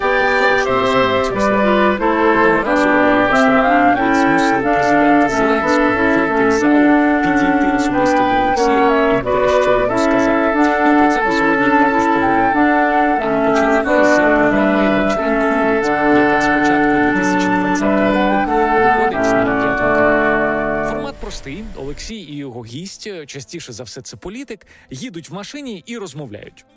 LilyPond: <<
  \new Staff \with { instrumentName = "flute" } { \time 4/4 \tempo 4 = 91 g''4 e''4 d''4 c''4 | d''4 e''8 f''8 g''4 f''4 | e''2 fis''2 | g''4 fis''8 e''8 d''4 e''4 |
fis''4 a''4. g''8 fis''4 | e''4 d''4 e''2 | fis''2 a''4 e''8 fis''16 g''16 | fis''4 e''8 d''2~ d''8 | }
  \new Staff \with { instrumentName = "oboe" } { \time 4/4 d''4 c''4 b'4 a'4 | g'2 a'2~ | a'1 | b'4 cis''4 b'4 a'4~ |
a'1~ | a'8 g'8 fis'4 b'4 a'4~ | a'2. b'4 | a'4 g'8 fis'2~ fis'8 | }
  \new Staff \with { instrumentName = "clarinet" } { \time 4/4 g'2~ g'8 f'8 e'4 | d'4 c'8 d'8 e'4 d'4 | cis'8 d'8 e'8 cis'8 d'2~ | d'4 cis'4 fis'4 e'4 |
d'4 e'8 d'8 e'4 d'4 | cis'4 d'2 cis'4 | d'1~ | d'8 b8 cis'4 a2 | }
  \new Staff \with { instrumentName = "bassoon" } { \time 4/4 b4 c'4 g4 a4 | b4 c'4 cis'4 d'4 | a8 b8 cis'8 a8 d'4 cis'4 | b4 ais4 b4 cis'4 |
d'4 cis'2 d'4 | a4 b8 a8 g4 a4 | d2 fis4 g4 | a4 a,4 d2 | }
>>